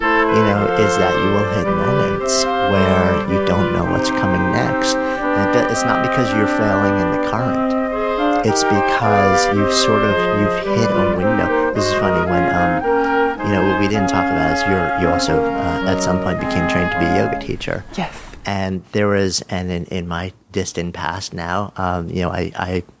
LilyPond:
<<
  \new Staff \with { instrumentName = "flute" } { \time 4/4 \tempo 4 = 110 c''4 f''4 d''2 | e''8 f''8 d''2 c''4~ | c''4. d''4 dis''4 d''8~ | d''4. dis''4. f''8 g''8~ |
g''8 f''4 dis''8 d''8 dis''4 d''8~ | d''8 c''4 dis''4 f''4 g''8~ | g''8 gis''4 f''2~ f''8~ | f''4 dis''2 f''4 | }
  \new Staff \with { instrumentName = "oboe" } { \time 4/4 a'8 b'8 c''2 b'4 | c''2 b'4 g'4~ | g'1~ | g'2~ g'8 c''4 ais'8 |
c''8 d''4 c''2 b'8~ | b'8 g'4 c''8 ais'8 gis'4 ais'8~ | ais'8 c''4 gis'2~ gis'8 | ais'2 gis'2 | }
  \new Staff \with { instrumentName = "clarinet" } { \time 4/4 e'4 a'2 g'4~ | g'4 a'4 g'8 f'8 dis'4~ | dis'4. d'4 c'4 d'8~ | d'4. c'4 gis'4 g'8~ |
g'8 gis'8 g'4. gis'4 g'8 | f'8 dis'4 fis'4 f'8 dis'8 cis'8~ | cis'8 dis'4 cis'2~ cis'8~ | cis'2 c'4 gis4 | }
  \new Staff \with { instrumentName = "bassoon" } { \time 4/4 a4 f2 g4 | c'4 g2 c4~ | c8 c'4 b4 c'4.~ | c'8 b4 c'4. d'8 dis'8~ |
dis'8 b4 c'4 f4 g8~ | g8 c'8 ais8 gis4 cis'8 c'8 ais8~ | ais8 gis4 cis4 cis'4 c'8 | ais8 gis8 fis4 gis4 cis4 | }
>>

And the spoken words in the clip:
You know, is that you will hit moments where you don't know what's coming next, and it do, it's not because you're failing in the current. It's because you've sort of you've hit a window. This is funny when um, you know what we didn't talk about is you're you also uh, at some point became trained to be a yoga teacher. Yes. And there was, and in, in my distant past now, um, you know, I, I